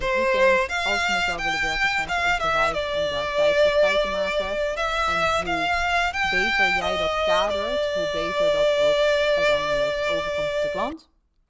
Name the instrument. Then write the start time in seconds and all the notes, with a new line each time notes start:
violin
0.00 C5
0.68 F5
1.38 G5
2.08 F5
2.39 E5
2.73 D5
4.76 E5
5.45 F5
6.13 G5
6.81 D#5
7.49 D5